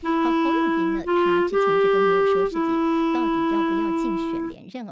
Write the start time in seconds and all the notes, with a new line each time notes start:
0.02 E4
1.04 F4
1.50 G4
2.50 E4